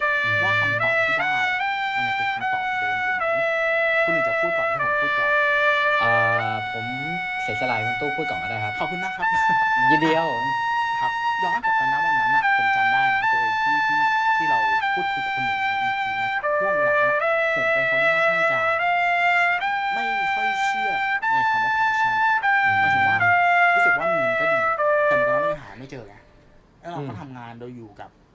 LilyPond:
\new Staff \with { instrumentName = "trumpet" } { \time 4/4 \tempo 4 = 75 d''4 e''8 fis''8 g''4 fis''4 | e''2 d''2 | fis''2.~ fis''8 a''8~ | a''8 ais''2 a''4 g''8~ |
g''8 a''2 g''4.~ | g''8 d''4 e''2 f''8~ | f''8 g''2 a''4. | g''4 f''4 e''4 d''4 | }